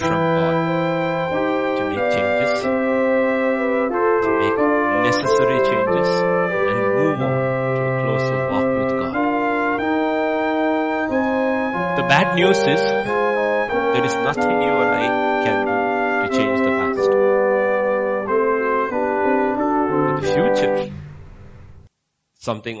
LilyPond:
<<
  \new Staff \with { instrumentName = "trumpet" } { \time 4/4 \tempo 4 = 92 g''2. f''4 | e''2 c''4 d''4 | c''4 d''2 e''4~ | e''2 f''4 g''4~ |
g''4 gis''2 g''4 | gis''4 g''4 f''4 g''4 | f''4 e''4 d''2 | c''4 b'4 a'4 g'4 | }
  \new Staff \with { instrumentName = "horn" } { \time 4/4 b'4 c''2 d''4 | c''4. b'8 a'4. b'8 | c''2 b'4 c''4~ | c''2 ais'2~ |
ais'4 c''4 cis''2 | c''4 ais'4 gis'4 g'4~ | g'1~ | g'8 fis'8 g'4 fis'4 d'4 | }
  \new Staff \with { instrumentName = "trombone" } { \time 4/4 e'2 g'2~ | g'2 a'8 g'8 f'4 | e'4 a'4 g'2~ | g'2 f'4 dis'4~ |
dis'2 f'4 ais4 | f'8 dis'8 cis'4 d'2~ | d'4 c'4 b2 | c'4 d'4. c'8 b4 | }
  \new Staff \with { instrumentName = "tuba" } { \time 4/4 e2 dis'4 b4 | c'2 f'8 e'8 d'4 | a8 g8 f4 g4 c4~ | c4 c'4 d'4 dis'4~ |
dis'4 c'4 f4 g4 | gis4 ais4 b2~ | b4 c'4 g2 | a4 b8 c'8 d'8 d8 g4 | }
>>